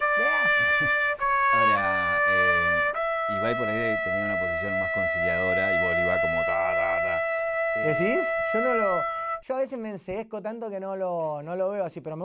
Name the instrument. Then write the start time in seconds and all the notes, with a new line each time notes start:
trumpet
0.00 D5
1.19 C#5
1.76 D5
2.94 E5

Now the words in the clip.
¡De Ahora, eh, Ibai por ahí tenía una posición más conciliadora y Bolívar como ta, ta, ta. Eh, ¿Decís? Yo no lo. Yo a veces me enseguezco tanto que no lo, no lo veo así, pero me